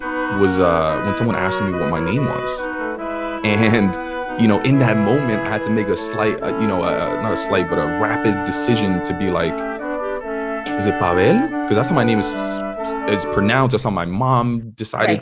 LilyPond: <<
  \new Staff \with { instrumentName = "flute" } { \time 4/4 \tempo 4 = 141 b'4 fis''4 dis''4 cis''4 | dis''8 cis''8 dis''4 b'4 e''4 | fis''2. e''4~ | e''4 b'4 cis''4 a'4 |
e''2 fis''2~ | fis''2 e''4 d''4 | e''4 fis''4 g''4 fis''4~ | fis''4 e''4. d''4. | }
  \new Staff \with { instrumentName = "oboe" } { \time 4/4 fis'2 b'4 ais'4 | b'8 ais'8 b'4 fis'4 b'4 | cis''4 b'4. a'8 gis'4~ | gis'2 a'4 e'4 |
a'1~ | a'2~ a'8 g'8 fis'8 d'8 | a'1 | b'2 a'2 | }
  \new Staff \with { instrumentName = "clarinet" } { \time 4/4 dis'4 cis'4 dis'8 e'8 fis'4~ | fis'8 e'8 fis'4 dis'4 e'4~ | e'2 dis'4 e'4~ | e'2. cis'4~ |
cis'8 d'8 e'8 cis'8 d'2~ | d'2 cis'4 d'8 g'8 | cis'4 d'4 e'4 d'4~ | d'2 cis'4 fis'4 | }
  \new Staff \with { instrumentName = "bassoon" } { \time 4/4 b4 ais4 b4 fis4 | b2~ b8 a8 gis4 | a4 b4 b,4 e4~ | e2 a4 a,4 |
a8 b8 cis'8 a8 d'2 | d2 a4 b4 | a4 d'4 cis'4 d'8 cis'8 | b8 a8 g4 a4 d4 | }
>>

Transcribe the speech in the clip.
was uh when someone asked me what my name was. And you know, in that moment, I had to make a slight, uh, you know, uh, not a slight, but a rapid decision to be like, is it Pavel? Because that's how my name is is pronounced. That's how my mom decided right.